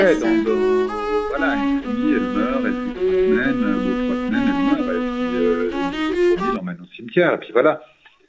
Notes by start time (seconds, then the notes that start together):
0.00 D#4
0.22 E4
0.47 F#4
0.88 G#4
1.35 C#4
1.83 B3
2.95 F#3
3.43 B3
4.32 C#4
4.77 B3
5.71 C#4
5.92 D#4
6.12 F4
6.39 G4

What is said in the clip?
espèces. Dans, dans- voilà, une fourmi, elle meurt, elle vit trois semaines, au bout de trois semaines, elle meurt, et puis euh, les autres fourmis l'emmènent au cimetière, et puis voilà.